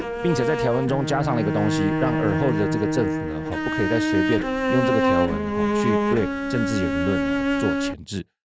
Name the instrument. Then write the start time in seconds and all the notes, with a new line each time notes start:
cello
0.00 A#3
0.88 D#3
3.52 D#4
4.42 C4
5.29 G#3
6.17 C#4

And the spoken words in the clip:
并且在条文中加上了一个东西，让尔后的这个政府呢，哈，不可以再随便用这个条文哈去对政治言论哦做钳制。